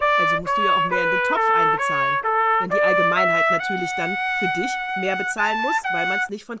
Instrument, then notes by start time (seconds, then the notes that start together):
trumpet
0.00 D5
0.45 C#5
0.90 B4
1.35 A4
1.78 C#5
2.23 A4
2.70 D5
3.15 E5
3.59 F#5
5.36 A5
5.83 F#5